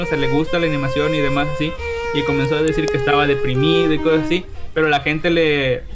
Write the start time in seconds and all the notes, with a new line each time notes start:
0.00 A#4
0.46 C5
1.77 A#4
2.66 G#4
3.54 G4
3.96 D#4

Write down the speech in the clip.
o sea, le gusta la animación y demás así. Y comenzó a decir que estaba deprimido y cosas así. Pero la gente le.